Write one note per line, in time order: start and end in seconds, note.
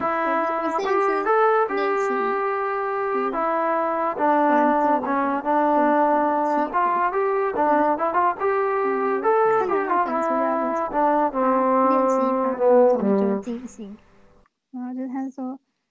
0.00 0.83 E4
0.85 1.25 G4
1.25 1.67 A4
1.68 3.33 G4
3.33 4.17 E4
4.17 5.01 D4
5.05 5.44 C#4
5.44 6.70 D4
6.73 7.12 F4
7.12 7.54 G4
7.55 7.97 D4
7.97 8.13 E4
8.13 8.34 F4
8.39 9.22 G4
9.22 9.64 A4
9.68 9.88 G4
9.88 10.07 F4
10.07 10.91 E4
10.92 11.32 D4
11.32 12.57 C4
12.57 12.99 B3
13.00 13.42 G3